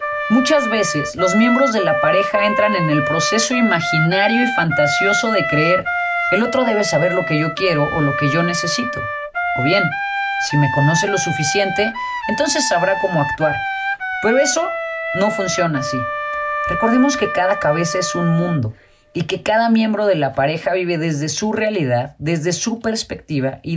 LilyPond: \new Staff \with { instrumentName = "trumpet" } { \time 4/4 \tempo 4 = 103 d''2 e''4 d''4 | c''4 d''4 e''8 f''8 g''4 | f''4 e''4 f''4 e''4~ | e''4 d''2. |
f''4 g''4 a''4 g''4~ | g''8 b''8 a''2 g''4 | fis''4 e''2 d''4~ | d''1 | }